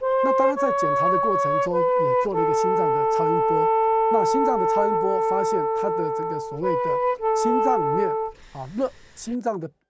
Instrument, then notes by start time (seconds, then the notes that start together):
saxophone
0.00 C5
0.53 C#5
1.70 B4
2.31 A4
6.60 B4
7.18 A4